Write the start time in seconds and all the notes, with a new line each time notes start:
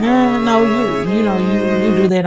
0.00 C#3 G#4 C#5 E5
1.05 G#2 C5 D#5
1.57 F#4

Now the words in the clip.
uh, no, you, you know, you you do that